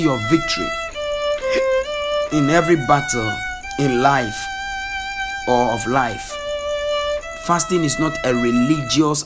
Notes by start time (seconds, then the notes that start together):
0.00 E5
0.94 D5
1.40 C5
1.83 D5
2.30 E5
2.74 F#5
3.62 G5
6.29 D5
7.21 E5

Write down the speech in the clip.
your victory in every battle in life or of life. Fasting is not a religious